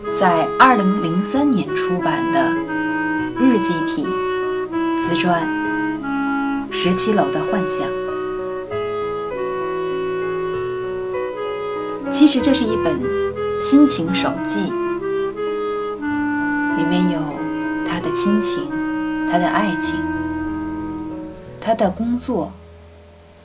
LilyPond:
\new Staff \with { instrumentName = "clarinet" } { \time 4/4 \tempo 4 = 90 gis'2~ gis'8 fis'8 e'4 | dis'4 e'4 fis'4 e'4 | dis'4 cis'4 fis'2~ | fis'4 gis'4 fis'2~ |
fis'4 gis'4 cis'8 dis'8 f'8 g'8 | gis'4 cis'8 dis'8 f'8 g'8 gis'4 | d'2 dis'4 f'4 | dis'1 | }